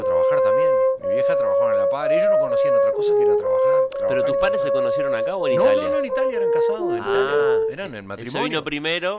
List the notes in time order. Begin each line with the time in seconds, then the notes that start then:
0.00 C5
1.00 C#5
1.99 D#5
2.47 C#5
2.93 G#4
3.41 C5
3.91 C#5
5.37 C5
5.82 C#5
6.08 C5
6.32 A#4
6.78 F4
7.04 G4
7.28 A4